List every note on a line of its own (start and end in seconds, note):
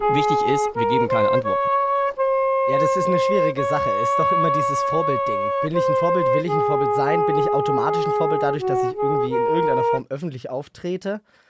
0.00 0.71 G#4
0.74 1.07 A#4
1.07 1.42 C5
1.42 2.13 C#5
2.16 3.55 C5
3.55 5.69 C#5
5.72 6.44 C5
6.44 8.56 G#4
8.56 8.92 F#4
8.93 9.28 G#4
9.28 9.99 A#4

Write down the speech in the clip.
Wichtig ist, wir geben keine Antworten. Ja, das ist eine schwierige Sache. Ist doch immer dieses Vorbildding. Bin ich ein Vorbild? Will ich ein Vorbild sein? Bin ich automatisch ein Vorbild dadurch, dass ich irgendwie in irgendeiner Form öffentlich auftrete?